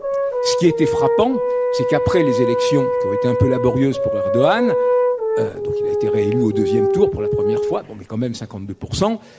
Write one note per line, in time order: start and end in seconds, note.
0.00 0.31 C#5
0.31 0.64 B4
0.66 1.29 A#4
1.29 3.90 B4
3.91 4.55 C#5
4.55 5.18 B4
5.18 5.50 A4
5.54 6.50 G#4
6.50 7.15 G4
7.15 7.80 G#4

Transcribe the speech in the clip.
ce qui était frappant, c'est qu'après les élections, qui ont été un peu laborieuses pour Erdogan, euh, donc il a été réélu au deuxième tour pour la première fois, bon, mais quand même 52%,